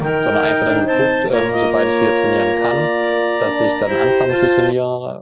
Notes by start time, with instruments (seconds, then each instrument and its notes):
0.00 double bass D#3, horn D#4, clarinet A#4 G5
0.46 double bass D#4
0.67 double bass D4
0.84 double bass C4, clarinet C5 A5
1.30 double bass A#3, horn F4, clarinet C#5 A#5
1.52 clarinet D#5
1.74 clarinet C#5
2.60 clarinet D5
3.44 horn D4
3.86 double bass E4, horn G4, clarinet C5
4.29 horn F4, double bass F4, clarinet A5